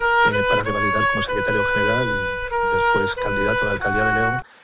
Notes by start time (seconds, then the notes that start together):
0.00 A#4
0.31 B4
0.64 C#5
1.27 B4
2.51 A#4
3.16 B4
3.80 F#4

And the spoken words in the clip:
eh, para revalidar como secretario general y después candidato a la alcaldía de León,